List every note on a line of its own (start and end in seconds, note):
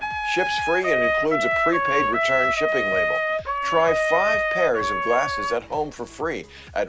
0.00 0.83 G#5
0.83 1.26 D#5
1.30 1.72 E5
1.72 2.13 C#5
2.13 2.55 E5
2.55 3.42 D#5
3.45 3.87 C#5
3.87 4.73 D#5
4.74 5.60 C#5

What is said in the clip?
Ships free and includes a prepaid return shipping label. Try five pairs of glasses at home for free at